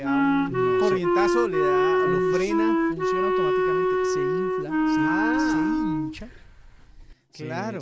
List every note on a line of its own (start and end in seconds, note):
0.00 0.49 C#4
0.50 0.99 F#4
1.00 1.48 F4
1.48 2.45 F#4
2.45 2.94 E4
2.96 4.66 F#4
4.66 6.12 D#4